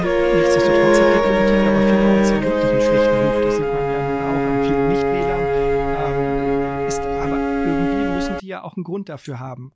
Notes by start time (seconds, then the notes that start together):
0.00 A#3 F4 A#4 C#5
0.63 G#3
1.23 G3 D#4
2.41 G#3 G#4 C5
3.60 C#3 C#4 F5
7.26 C#4